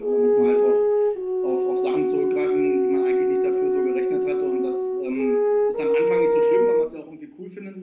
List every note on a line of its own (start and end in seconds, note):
0.00 1.15 G#4
1.15 5.16 F#4
5.16 5.73 G#4
5.74 6.89 A#4